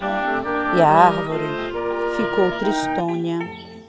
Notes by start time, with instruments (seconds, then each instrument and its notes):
0.00 bassoon G3, clarinet A#3, oboe D4, flute G4
0.22 bassoon A3, clarinet C4
0.42 bassoon A#3, clarinet D4, oboe G4, flute D5
0.66 bassoon A3
0.85 bassoon G3, clarinet G4, oboe A#4, flute D#5
1.26 bassoon A3, clarinet F4, oboe C5
1.72 bassoon A#3, oboe A#4, flute D5
2.60 clarinet D#4, bassoon D#4, flute G5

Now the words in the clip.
E a árvore ficou tristonha